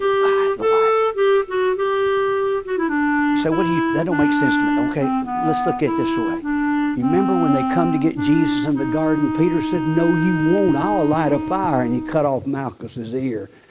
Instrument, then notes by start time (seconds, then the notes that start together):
clarinet
0.00 G4
0.59 A4
1.14 G4
1.47 F#4
1.76 G4
2.65 F#4
2.77 E4
2.88 D4
3.48 E4
4.08 D4
4.97 C4
5.23 B3
5.84 E4
6.40 D4
6.97 C4
8.13 D4
8.73 D#4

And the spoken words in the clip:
by the light. You say, what do you, that don't make sense to me. Okay, let's look at it this way. You remember when they come to get Jesus in the garden? Peter said, No, you won't. I'll light a fire. And he cut off Malchus's ear.